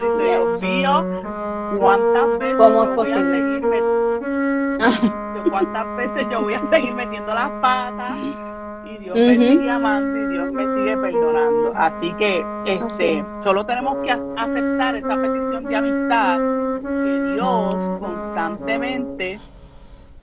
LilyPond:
\new Staff \with { instrumentName = "bassoon" } { \time 4/4 \tempo 4 = 100 ais4 fis4 gis4 ais4 | c'4 cis'4 ais4 cis'4 | gis1~ | gis2.~ gis8 cis'8~ |
cis'4. c'4 ais4 gis8~ | gis2. cis4 | cis'4 c'4 cis'4 c'4 | cis'4 fis4 gis4 cis4 | }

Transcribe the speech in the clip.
dice, Dios mío, ¿cuántas veces yo voy a seguir yo, cuántas veces yo voy a seguir metiendo las patas y Dios me sigue amando y Dios me sigue perdonando. Así que este, solo tenemos que aceptar esa petición de amistad que Dios constantemente